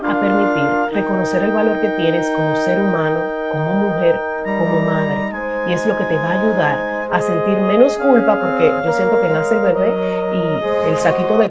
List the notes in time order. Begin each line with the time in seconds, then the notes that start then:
0.00 D4 F4 A#4 F5
0.89 D#4 G5
4.44 G3 A#5
5.31 G#3 C5 G#5
7.07 G#4 D#5
7.97 C#4 C#5 F5
8.38 C4
8.84 A#3 A#4
9.28 G#3
9.73 F#3 D#5
10.60 G#3 G#4 C5
11.08 F#4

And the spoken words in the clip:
a permitir reconocer el valor que tienes como ser humano, como mujer, como madre. Y es lo que te va a ayudar a sentir menos culpa, porque yo siento que nace el bebé y el saquito de